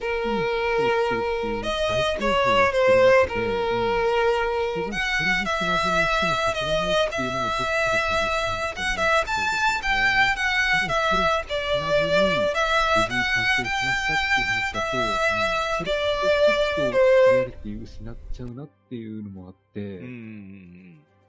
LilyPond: \new Staff \with { instrumentName = "violin" } { \time 4/4 \tempo 4 = 110 ais'2. dis''4 | cis''4 c''4 ais'2~ | ais'4 fis''4 e''2 | dis''4 e''2. |
fis''8 e''8 a''4 g''4 fis''4 | e''4 d''2 e''4 | fis''4 g''2 e''4~ | e''4 d''2 c''4 | }